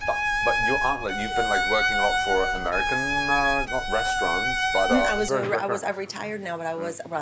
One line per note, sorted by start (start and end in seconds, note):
0.00 1.08 G#5
1.08 2.71 F#5
2.71 3.67 G#5
3.67 5.29 F#5